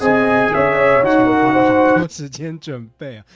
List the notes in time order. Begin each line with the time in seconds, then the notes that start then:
0.00 C4 G#4 D#5 G#5
0.53 C#4 C#5 E5
1.02 D#4 F#4 F#5
1.26 A#4
1.52 C5